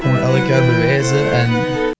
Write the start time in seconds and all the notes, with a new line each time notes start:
0.00 G3 E4 B4 E5
0.25 F#3 F#5
0.51 E3 G5
0.96 A3 C5 F#5
1.45 B3 D#4 B4
1.73 A4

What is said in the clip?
gewoon elk jaar bewijzen. En